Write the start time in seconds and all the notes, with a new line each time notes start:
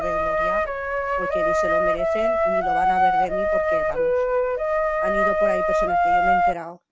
0.00 D#5
0.66 C#5
1.30 D#5
1.97 E5
2.61 F#5
3.27 D#5
3.94 B4
4.57 D#5
5.87 F5